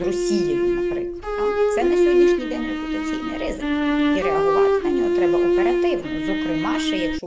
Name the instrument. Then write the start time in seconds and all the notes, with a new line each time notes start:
viola
0.00 F4
1.22 G#4
1.80 F4
2.38 D#4
3.61 D4
4.20 G4
4.81 F4
6.04 D#4